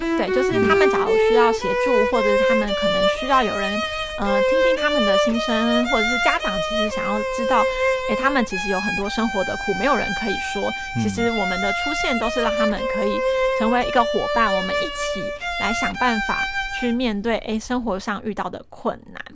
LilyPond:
\new Staff \with { instrumentName = "violin" } { \time 4/4 \tempo 4 = 113 e'8 fis'8 g'4 a'4 b'4 | c''4 d''4 dis''2 | c''4 d''4 dis''4 f''4 | dis''4 c''2. |
gis''4 g''2.~ | g''4 f''2 dis''8 d''8 | c''2 d''2~ | d''4 f''4 g''2 | }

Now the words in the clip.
对，就是他们假如需要协助，或者是他们可能需要有人呃听听他们的心声，或者是家长其实想要知道，哎，他们其实有很多生活的苦，没有人可以说。其实我们的出现都是让他们可以成为一个伙伴，我们一起来想办法去面对哎生活上遇到的困难。